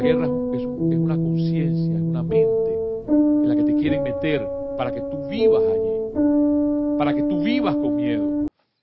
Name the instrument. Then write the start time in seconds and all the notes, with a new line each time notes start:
tuba
0.00 B3
0.77 E3
2.29 A3
3.07 D4
3.87 C#4
5.37 A3
6.15 D4